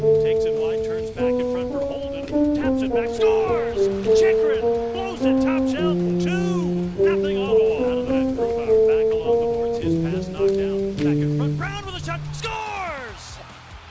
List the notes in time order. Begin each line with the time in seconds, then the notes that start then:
0.00 A3
1.17 B3
1.70 C#4
2.31 D4
2.62 C4
2.90 A#3
3.18 A3
3.47 A#3
3.74 G3
4.04 A3
4.60 A#3
5.20 C4
5.77 F3
6.97 G3
7.48 A3
7.77 B3
8.07 C4
8.37 A#3
8.65 A3
9.24 A#3
9.82 E3
10.10 F#3
10.37 G3
10.96 D3